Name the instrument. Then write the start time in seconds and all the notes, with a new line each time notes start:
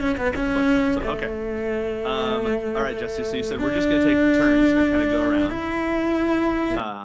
cello
0.00 C#4
0.17 B3
0.35 C#4
1.03 A3
3.58 D4
5.50 E4